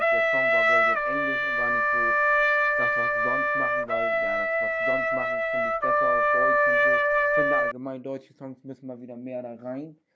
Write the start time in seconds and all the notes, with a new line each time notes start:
0.00 E5
0.95 D5
3.89 E5
5.81 D5